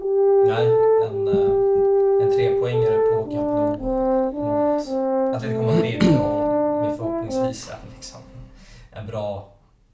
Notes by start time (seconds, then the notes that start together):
0.00 G4
0.54 A4
1.08 G4
2.70 A4
3.25 D4
3.78 C4
4.32 D4
4.84 C4
5.39 A3
5.92 D4
6.99 E4
7.27 C4